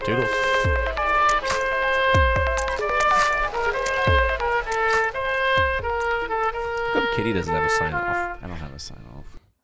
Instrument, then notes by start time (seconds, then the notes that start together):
oboe
0.00 C5
0.96 D5
1.42 C5
2.80 D5
3.52 A#4
3.72 C5
4.39 A#4
4.66 A4
5.13 C5
5.82 A#4
6.29 A4
6.53 A#4
7.46 A4
7.91 F4